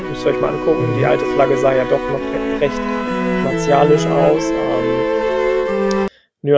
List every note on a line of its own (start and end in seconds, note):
0.00 1.74 B2
0.00 2.18 D#4
0.00 2.60 F#4
0.00 2.63 B4
1.74 2.17 B3
2.18 2.61 A3
2.18 2.61 C#4
2.60 3.05 G#3
2.60 3.49 B3
2.60 3.47 B4
2.60 4.36 E5
3.09 3.50 F#3
3.48 4.34 E3
3.48 5.23 E4
3.48 3.92 A4
3.93 4.34 G#4
4.34 5.64 A3
4.34 6.08 A4
4.34 6.08 C5
5.25 5.66 F#4
5.66 6.08 G3
5.66 6.08 G4